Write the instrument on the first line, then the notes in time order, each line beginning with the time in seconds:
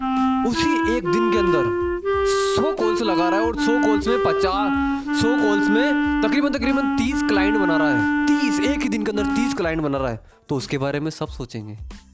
clarinet
0.00 C4
0.51 E4
1.01 F4
2.02 G4
2.77 F4
3.01 E4
3.53 D4
4.03 G4
4.51 C#4
5.04 D4
6.58 C#4
7.07 D4
9.11 C#4